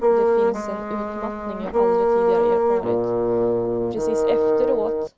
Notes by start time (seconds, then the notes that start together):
0.00 A#3
0.52 G#3
1.72 A#3
2.81 A#2
3.95 D#3